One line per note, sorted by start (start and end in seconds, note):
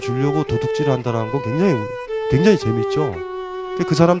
0.00 0.47 G4
0.47 1.00 A4
1.05 2.07 B4
2.07 2.60 A4
2.60 3.12 G4
3.14 4.19 F#4